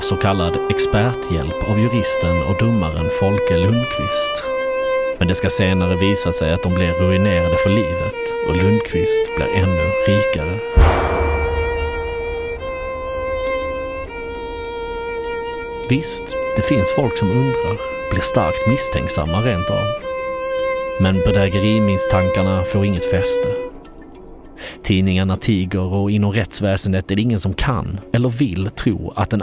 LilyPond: \new Staff \with { instrumentName = "violin" } { \time 4/4 \tempo 4 = 81 g'2 c''2 | b'4 d''4 c''4 b'4~ | b'4 c''2 ais'4 | a'8 ais'8 c''4 ais'2~ |
ais'4 c''2 ais'4~ | ais'2 c''4 ais'4 | c''2 d''4 c''4~ | c''8 b'8 c''2 b'4 | }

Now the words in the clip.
så kallad experthjälp av juristen och domaren Folke Lundqvist. Men det ska senare visa sig att de blir ruinerade för livet och Lundqvist blir ännu rikare. Visst, det finns folk som undrar, blir starkt misstänksamma rent av. Men bedrägerimisstankarna får inget fäste. Tidningarna tiger och inom rättsväsendet är det ingen som kan eller vill tro att en